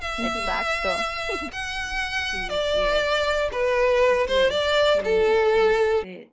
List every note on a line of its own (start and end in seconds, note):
0.00 1.50 E5
1.52 2.49 F#5
2.49 3.49 D5
3.52 4.27 B4
4.27 4.50 C5
4.50 5.00 D5
5.04 6.04 A4